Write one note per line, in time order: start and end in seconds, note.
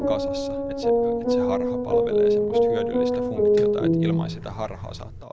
0.00 0.82 C#4
0.82 1.24 A#3
1.24 1.88 B3
1.89 2.09 A#3
2.09 2.51 G#3
2.51 2.92 A#3
2.92 3.35 B3
3.35 3.78 G#3
3.80 4.23 E3